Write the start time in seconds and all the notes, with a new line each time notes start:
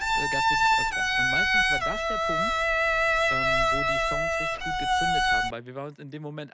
0.00 A5
0.91 F#5
1.80 E5
4.60 F#5